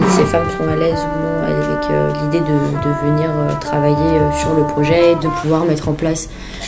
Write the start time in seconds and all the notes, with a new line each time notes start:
0.00 G4
0.90 D4
2.74 E4
3.64 D4
4.98 E4
5.24 F4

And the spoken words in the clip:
ces femmes sont à l'aise ou non avec l'idée de, venir travailler sur le projet et de pouvoir mettre en place